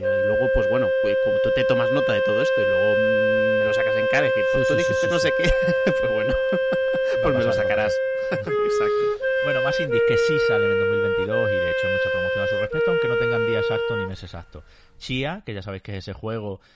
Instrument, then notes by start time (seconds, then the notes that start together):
clarinet
0.00 C5
8.45 G#4
9.19 C5
9.88 A#4
11.27 C5
12.70 A#4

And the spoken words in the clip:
eh, Y luego, pues bueno, como tú te tomas nota de todo esto y luego mm, me lo sacas en cara y decir, pues Sí, tú sí, dijiste sí, no sé qué, pues bueno, pues me pasar, lo sacarás. Exacto. Bueno, más indies que sí salen en 2022 y de hecho hay mucha promoción a su respecto, aunque no tengan día exacto ni mes exacto. Chia, que ya sabéis que es ese juego